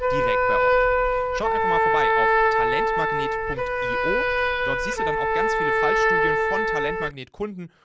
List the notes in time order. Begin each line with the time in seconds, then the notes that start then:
0.00 B4
1.42 A4
3.56 B4
4.96 A4